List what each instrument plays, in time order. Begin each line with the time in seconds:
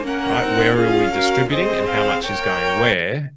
0.00 cello A#3, viola C#4, violin F#5
0.06 violin A#4
0.40 cello C4, viola D#4
0.73 cello C#4, viola F4, violin G#4 F5
1.11 viola F#4, violin A#4
1.49 cello C4, viola G#4, violin C5 D#5
1.86 violin F5
2.21 cello A#3, viola A#4, violin C#5 G5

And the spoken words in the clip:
right? Where are we distributing, and how much is going where?